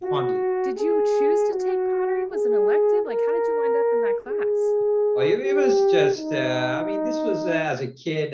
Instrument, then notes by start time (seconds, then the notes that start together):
horn
0.01 F#4
0.76 G#4
1.52 F#4
2.31 G#4
3.05 A#4
4.26 G#4
5.41 G4
6.15 D#4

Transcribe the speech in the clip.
fondly. Did you choose to take pottery? Was an elective? Like, how did you wind up in that class? Oh, it, it was just. Uh, I mean, this was uh, as a kid.